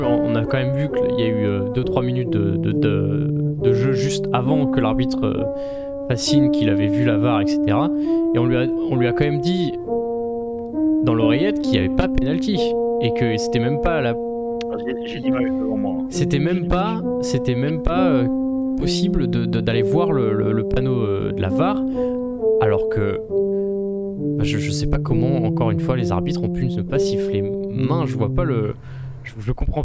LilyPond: \new Staff \with { instrumentName = "tuba" } { \time 4/4 \tempo 4 = 67 d'8 cis'8 b4 fis8 e8 d4 | g4 c'4 cis'4 d'4~ | d'4 e'4 f'4 ais4 | dis'8 d'8 c'4 ais2~ |
ais4 c'4 f4 b4 | c'4 f4 g2 | c'8 b8 a4 g4 d4 | e4 f4 g4 c4 | }